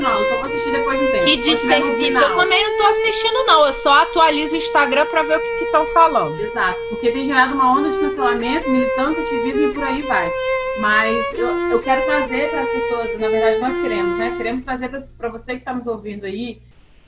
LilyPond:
\new Staff \with { instrumentName = "violin" } { \time 4/4 \tempo 4 = 132 c''4 ais'4 c''4 ais'4~ | ais'4 a'2. | ais'1~ | ais'1~ |
ais'4 g'4 gis'8 ais'8 c''4 | ais'4 gis'8 ais'8 c''2 | cis''4 f'4 c''4 ais'4~ | ais'4 a'4 f'2 | }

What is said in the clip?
não. Eu só vou assistir depois de um tempo. Que desserviço. Eu também não tô assistindo, não. Eu só atualizo o Instagram para ver o que estão falando. Exato, porque tem gerado uma onda de cancelamento, militância, ativismo e por aí vai. Mas eu, eu quero trazer para as pessoas, na verdade, nós queremos, né? Queremos trazer para você que está nos ouvindo aí,